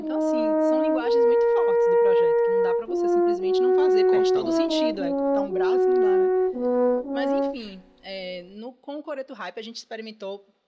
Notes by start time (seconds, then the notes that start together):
0.00 D#4
1.02 A#4
2.88 F4
3.38 F#4
4.42 E4
4.67 D#4
4.97 C#4
5.49 F#4
6.53 B3
7.03 C#4